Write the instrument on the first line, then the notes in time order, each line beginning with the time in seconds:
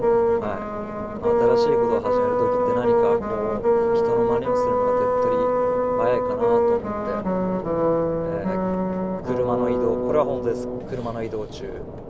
bassoon
0.00 A#3
0.40 G#3
1.21 A#3
2.02 B3
2.81 A#3
3.19 G#3
3.62 A#3
4.43 B3
6.38 A#3
6.83 G#3
7.23 F#3
7.63 E3
8.42 F#3
9.23 B2